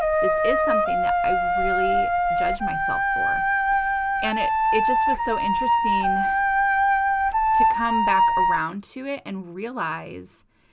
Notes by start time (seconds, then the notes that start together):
0.00 D#5
0.85 F5
2.59 G5
4.30 A5
5.17 A#5
6.02 G5
7.32 A5
7.72 A#5